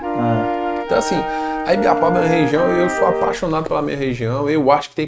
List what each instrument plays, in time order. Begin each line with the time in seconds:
0.00 bassoon D4, clarinet F4, oboe A#4, flute F5
0.86 clarinet D#4, bassoon D#4, flute G5
1.68 clarinet D4, flute F5
1.74 bassoon A#3
2.13 oboe G#4
2.53 bassoon C4, clarinet D#4, oboe G4, flute D#5
2.94 bassoon A#3, clarinet G4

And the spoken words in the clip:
É. Então, assim, a Ibiapaba é uma região, eu sou apaixonado pela minha região, eu acho que tem